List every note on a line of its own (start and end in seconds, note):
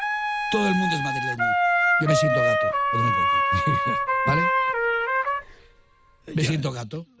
0.00 1.35 G#5
1.38 2.05 F5
2.06 2.72 D#5
2.72 4.07 C#5
4.07 4.73 C5
4.73 5.07 A#4
5.07 5.23 C5
5.24 5.41 C#5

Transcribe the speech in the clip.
Todo el mundo es madrileño. Yo me siento gato cuando vengo aquí. ¿Vale? Me siento gato.